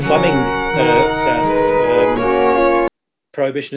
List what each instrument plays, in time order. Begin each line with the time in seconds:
0.00 double bass F#3, saxophone C#4, flute A#4, violin F#5
0.73 double bass D#3, saxophone D#4
1.42 double bass G#3, violin B4
1.82 flute G#4
2.16 double bass A#3, saxophone C#4, flute F#4, violin C#5
2.55 flute F4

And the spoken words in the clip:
Fleming uh, said, um, prohibition